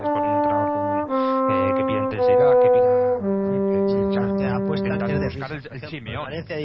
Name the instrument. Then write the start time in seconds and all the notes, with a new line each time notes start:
trombone
0.00 D4
1.07 C4
2.14 B3
3.19 G3